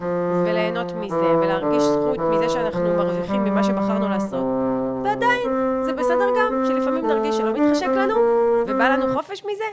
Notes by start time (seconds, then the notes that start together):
0.00 F3
1.08 E3
1.60 D3
2.16 E3
2.72 F3
3.27 G3
4.30 C3
5.42 C4
5.96 B3
6.48 C4
7.01 A3
7.55 D4
7.84 C4
8.13 A#3
8.66 C4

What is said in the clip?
וליהנות מזה, ולהרגיש זכות מזה שאנחנו מרוויחים ממה שבחרנו לעשות, ועדיין, זה בסדר גם, שלפעמים נרגיש שלא מתחשק לנו, ובא לנו חופש מזה.